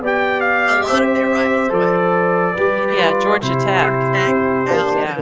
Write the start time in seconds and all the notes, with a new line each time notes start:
0.00 B3 G4 D5 G5
0.40 F5
0.87 C4 C5 E5
1.69 F3 A4 D5
2.54 G3 G4 B4
2.97 F4
3.40 C3 E4 G4 C5
4.26 C4
4.65 A#3 D4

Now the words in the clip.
a lot of their rivals away. You know, Yeah, Georgia Tech. Georgia Tech. Tech Oh, out yeah.